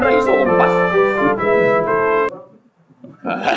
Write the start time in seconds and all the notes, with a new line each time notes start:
0.00 A3 C4 C5 F5
0.24 G3 E5
0.45 F3 A4 D5
0.91 G3 G4 B4
1.16 F4 A4
1.37 G#3 E4 B4 E5
1.85 A3 A4 C5